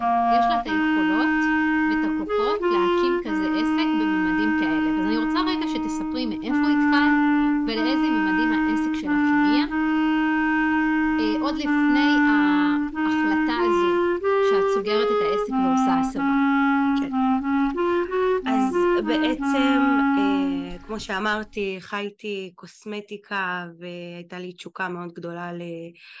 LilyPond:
\new Staff \with { instrumentName = "clarinet" } { \time 4/4 \tempo 4 = 93 ais4 dis'2~ dis'8 gis'8 | f'4 dis'2.~ | dis'2 d'2 | dis'2 d'4 dis'4~ |
dis'2 d'2 | dis'4 f'4 g'4 gis'4 | c'4 cis'4. c'8 cis'8 f'8 | fis'8 c'8 f'8 dis'8 cis'2 | }